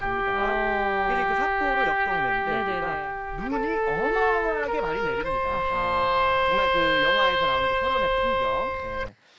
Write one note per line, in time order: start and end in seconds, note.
0.00 3.51 G4
3.51 4.67 A4
4.67 5.24 A#4
5.24 9.06 C5